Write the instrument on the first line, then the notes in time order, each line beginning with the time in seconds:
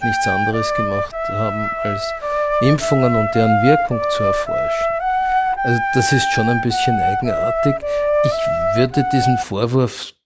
flute
0.01 G5
0.52 D5
1.11 E5
2.21 D5
2.79 E5
3.33 F5
3.89 D5
4.45 E5
4.99 F#5
5.56 G5
6.67 F#5
7.23 E5
7.81 D5
8.31 E5
8.90 F#5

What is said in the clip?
nichts anderes gemacht haben, als Impfungen und deren Wirkung zu erforschen. Also das ist schon ein bisschen eigenartig. Ich würde diesen Vorwurf